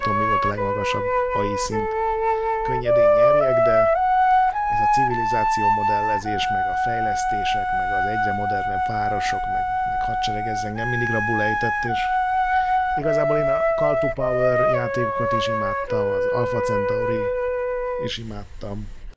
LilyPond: \new Staff \with { instrumentName = "flute" } { \time 4/4 \tempo 4 = 106 cis''4 b'2 a'4~ | a'4 d''4 e''4 fis''4 | gis''4 a''2 fis''4~ | fis''1~ |
fis''2. gis''4~ | gis''4 fis''2 e''4~ | e''4 dis''4 cis''2 | b'1 | }